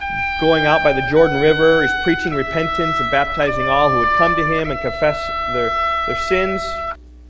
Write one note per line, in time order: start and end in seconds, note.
0.00 1.15 G5
1.15 2.30 F#5
2.30 3.46 E5
3.46 4.61 D5
4.63 6.94 E5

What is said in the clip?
going out by the Jordan River. He's preaching repentance and baptizing all who would come to him and confess their, their sins.